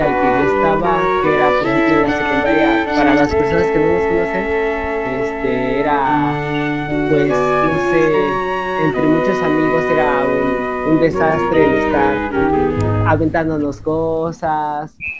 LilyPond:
<<
  \new Staff \with { instrumentName = "trumpet" } { \time 4/4 \tempo 4 = 146 b'2 cis''4 d''4 | e''4 fis''4 g''4 fis''4 | e''1~ | e''2~ e''8. fis''4~ fis''16~ |
fis''4.~ fis''16 gis''2 ais''16~ | ais''4.~ ais''16 dis''2~ dis''16~ | dis''2. cis''4 | dis''4 b'4 ais'8 gis'4. | }
  \new Staff \with { instrumentName = "flute" } { \time 4/4 fis'4 b'4 ais'4 b'4 | a'1~ | a'1~ | a'1~ |
a'4.~ a'16 d''4 cis''4~ cis''16~ | cis''4.~ cis''16 b'2~ b'16~ | b'2. ais'4~ | ais'4. gis'8 g'4 dis'4 | }
  \new Staff \with { instrumentName = "viola" } { \time 4/4 d'2 fis'2 | e'4 d'4 e'4 d'4 | cis'1~ | cis'2~ cis'8. d'4~ d'16~ |
d'8. fis'2 f'4 fis'16~ | fis'1~ | fis'2.~ fis'8 f'8 | dis'2 cis'8 b4. | }
  \new Staff \with { instrumentName = "tuba" } { \time 4/4 b4 g4 fis4 b4 | cis'4 d'4 cis'4 d'4 | a1~ | a2~ a8. d4~ d16~ |
d8. d'8 cis'8 b4 cis'4 fis16~ | fis4.~ fis16 b2~ b16~ | b2. fis4 | g4 gis4 dis4 gis,4 | }
>>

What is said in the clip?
al que yo estaba, que era, por ejemplo, en la secundaria, para las personas que no nos conocen, este, era, pues, no sé, entre muchos amigos era un, un desastre el estar aventándonos cosas,